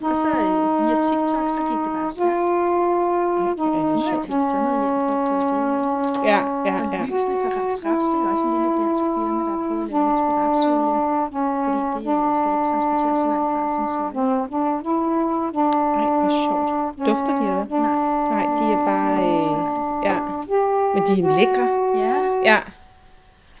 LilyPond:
\new Staff \with { instrumentName = "saxophone" } { \time 4/4 \tempo 4 = 85 dis'2. f'4~ | f'4 dis'4 cis'2~ | cis'2 fis'4 e'4~ | e'2 d'2 |
cis'4 d'2. | c'8 d'8 e'4 d'2 | cis'4 d'2.~ | d'4 g'4 fis'2 | }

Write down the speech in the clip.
Og så øh, via TikTok, så gik det bare stærkt. Ej, hvor er Så det nu har jeg købt sådan noget hjem for at prøve det af. Ikke? Ja, ja, Og ja. lysene fra Raps Raps, det er også en lille dansk firma, der har prøvet at lave lys på rapsolie. Fordi det øh, skal ikke transporteres så langt fra som soja. Ej, hvor sjovt. Dufter de, eller hvad? Nej. Nej, det de er ikke bare... Øh, ja. Men de er lækre. Ja, Ja.